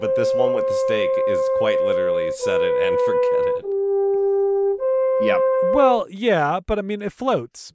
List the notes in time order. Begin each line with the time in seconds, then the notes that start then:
0.00 C5
2.39 B4
3.62 G4
4.78 C5